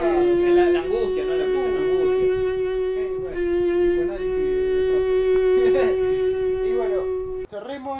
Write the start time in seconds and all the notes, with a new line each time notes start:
0.00 F4
0.82 F#4
3.33 F4
4.16 F#4